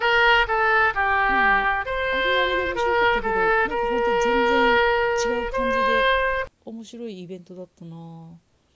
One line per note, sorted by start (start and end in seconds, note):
0.00 0.46 A#4
0.47 0.93 A4
0.94 1.85 G4
1.85 2.75 C5
2.75 3.21 A#4
3.23 3.69 A4
3.69 5.52 A#4
5.52 6.44 C5